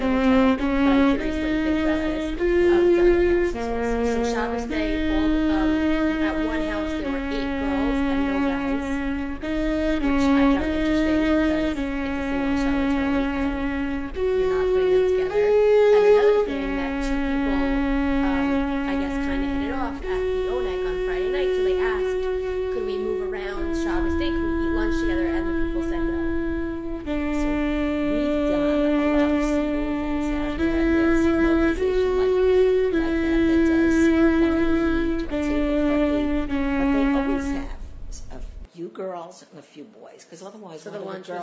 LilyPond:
\new Staff \with { instrumentName = "viola" } { \time 4/4 \tempo 4 = 51 c'8 cis'8 dis'4 f'4 ais4 | dis'2 cis'2 | dis'8 cis'8 dis'4 cis'2 | fis'4 gis'4 cis'2~ |
cis'4 fis'2. | e'2. d'4~ | d'2 e'4 fis'4 | e'2 d'4 cis'4 | }